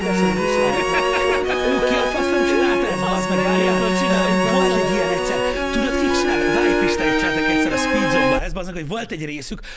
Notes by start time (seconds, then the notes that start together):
0.00 F#3 F#4 A#4 A#5
0.36 G#3 B4
0.71 A#3 C#5
1.44 B3 D#5 G#5
2.13 C#4 F4 C#5
2.86 F#3 F#4 A#5
4.85 A#3
5.17 B3
5.54 C#4 G#5
5.90 F4
6.08 B4
6.23 D4 A#4
6.96 D#4 G5
7.69 C4 C5 G#5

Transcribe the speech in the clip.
tesöröd is lehetne. Ú, ki a faszom csinálta ezt, bazd meg, várjál. Volt egy ilyen egyszer. Tudod, kik csináltak? Várj, Pistáért csináltak egyszer a Speedzone-ba, ez bazd meg, hogy volt egy részük,